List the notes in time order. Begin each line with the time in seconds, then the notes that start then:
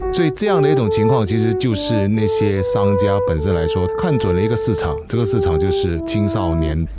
0.00 F#4
0.44 G4
0.83 A4
1.26 F#4
1.69 D4
2.13 A4
2.53 B4
3.36 A4
5.09 G4
5.91 E4